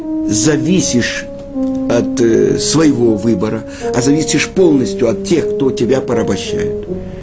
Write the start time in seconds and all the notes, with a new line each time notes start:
0.00 D#4
0.78 C#4
1.53 C4
2.28 G#3
3.04 C#4
3.80 A#3
4.57 G3
5.35 G#3
6.10 A#3
6.45 G#3
6.87 F#3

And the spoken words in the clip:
зависишь от э, своего выбора, а зависишь полностью от тех, кто тебя порабощает.